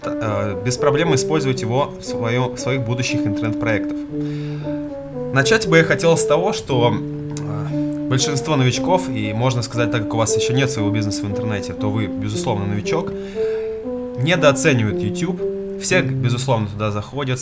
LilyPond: \new Staff \with { instrumentName = "tuba" } { \time 4/4 \tempo 4 = 117 d'8 cis'8 b8 a8 g4 fis4 | b4 cis'4 d'2 | d4 d'8 cis'8 b8 a8 g4 | a4 d2 d'4 |
ais4 c'4 cis'4 d'4 | a4 d'4 b4 c'4 | f4 g4 a4 b4 | c'4 f4 g4 c4 | }